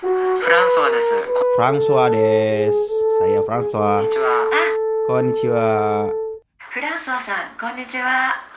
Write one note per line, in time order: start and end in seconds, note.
0.03 0.42 F#4
0.42 0.83 B4
0.83 1.24 A#4
1.26 1.65 B4
1.65 2.48 A4
2.49 2.87 G#4
2.87 3.49 A4
3.52 3.73 G#4
3.75 6.42 A4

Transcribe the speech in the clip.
François des. François des. Saya François. Konnichiwa. Ah. Konnichiwa. François san, konnichiwa.